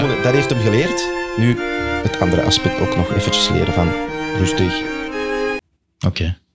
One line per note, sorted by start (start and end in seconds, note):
0.00 0.52 E4
0.00 0.51 G4
0.00 1.53 C5
0.00 0.51 G5
0.51 1.55 F4
0.51 2.04 F4
0.51 1.53 A5
1.55 2.06 D4
1.55 2.55 A#4
1.55 2.03 F5
2.03 3.56 D#4
2.03 3.05 G5
2.09 2.55 D#4
2.55 3.06 C4
2.55 3.56 C5
3.08 3.57 G#3
3.08 4.08 F5
3.57 4.08 A#3
3.57 4.09 D4
3.57 5.12 A#4
4.08 4.58 D#3
4.08 5.59 D#4
4.08 5.09 G5
4.60 4.85 D#4
4.87 5.06 C#4
5.06 5.57 C4
5.06 5.59 G#4
5.06 5.59 G#5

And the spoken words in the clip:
doel. Dat heeft hem geleerd. Nu het andere aspect ook nog eventjes leren van rustig, Oké.